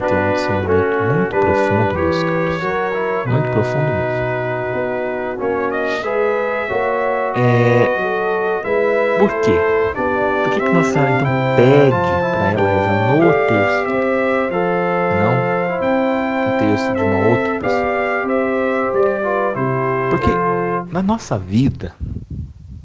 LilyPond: <<
  \new Staff \with { instrumentName = "trumpet" } { \time 4/4 \tempo 4 = 92 b'4 fis'4 b'4 cis''4~ | cis''4 b'2.~ | b'16 cis''8 dis''8 e''2 dis''8.~ | dis''4~ dis''16 e''4 c''4 d''8.~ |
d''16 e''8 f''8 g''4 a''4 g''8.~ | g''16 f''4 e''4 f''4.~ f''16~ | f''16 g''4.~ g''16 e''4 f''4 | e''4 d''4 c''2 | }
  \new Staff \with { instrumentName = "horn" } { \time 4/4 fis'2 b'2 | ais'4 fis'2.~ | fis'4~ fis'16 b'4 cis''4 b'8.~ | b'16 a'4 b'4 a'4 g'8.~ |
g'4~ g'16 c''2 b'8 cis''16~ | cis''16 d''4 c''2~ c''8.~ | c''2. d''4 | c''4. b'8 g'4 a'4 | }
  \new Staff \with { instrumentName = "trombone" } { \time 4/4 d'4 cis'4 d'4 g'4 | fis'8 e'8 dis'2.~ | dis'16 cis'4 gis'4 fis'4.~ fis'16~ | fis'4~ fis'16 e'2 d'8.~ |
d'16 c'8 d'8 e'4 f'8 e'8 d'8.~ | d'16 g'2 a'4.~ a'16 | e'2 a'4 g'4~ | g'4. f'8 e'4 f'4 | }
  \new Staff \with { instrumentName = "tuba" } { \time 4/4 b4 a4 g4 e4 | fis4 b,2~ b,16 b8.~ | b16 ais4 gis4 ais4 b8.~ | b16 fis4 gis4 a4 b8.~ |
b16 c'4 c4 f4 g8.~ | g16 a8 b8 c'4 f4.~ f16~ | f16 c'2~ c'8. b4 | c'4 g4 c4 f4 | }
>>